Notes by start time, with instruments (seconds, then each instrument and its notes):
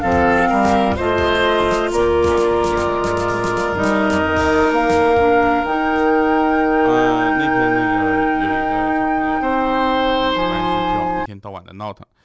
0.00 bassoon F3, clarinet C4, oboe A4, flute F5
0.49 bassoon G3, oboe A#4
0.96 bassoon A3, clarinet F4, oboe C5, flute D#5
1.91 bassoon A#3, oboe A#4, flute D5
2.86 bassoon G#3
3.75 bassoon G3, clarinet D#4, flute D#5
4.24 bassoon D#3
4.71 bassoon A#3, flute F5
5.19 clarinet D4
5.63 bassoon D#3, clarinet D#4, flute G5
8.47 bassoon D#4
9.40 bassoon C4, oboe C5
10.35 bassoon F3, flute G#5